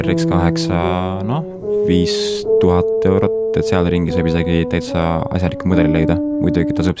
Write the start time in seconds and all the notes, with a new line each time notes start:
0.00 E3
0.80 F#3
1.61 G#3
2.44 A3
4.08 B3
4.86 C#4
5.71 D4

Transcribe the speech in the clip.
RX kaheksa, noh, viis tuhat eurot, et seal ringis võib isegi täitsa asjaliku mudeli leida. muidugi tasub